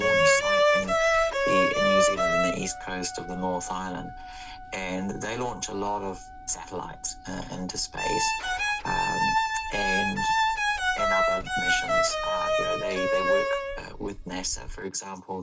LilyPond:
\new Staff \with { instrumentName = "violin" } { \time 4/4 \tempo 4 = 139 cis''4 d''4 e''4 cis''4 | d''4 e''4 fis''2~ | fis''1~ | fis''1~ |
fis''2~ fis''8 a''4 fis''8 | gis''8 a''2 gis''4 a''8~ | a''8 gis''8 fis''8 e''4 fis''4 e''8 | dis''2 cis''2 | }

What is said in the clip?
launch site in the in New Zealand in the east coast of the North Island, and they launch a lot of satellites uh, into space, um, and and other missions. Uh, you know, they they work uh, with NASA, for example.